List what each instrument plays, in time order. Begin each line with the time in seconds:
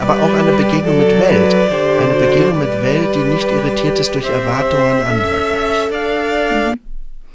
0.00 cello G3, viola G4, violin B4 D5
0.84 cello F#3, violin A4, viola A4
1.28 violin B4
1.69 cello D3, viola G4, violin C5
2.10 viola F#4
2.53 cello G3, viola G4, violin B4
4.22 cello C4, violin C5 E5
5.05 cello C#4, viola A4, violin E5
5.90 cello D4, violin D5 F5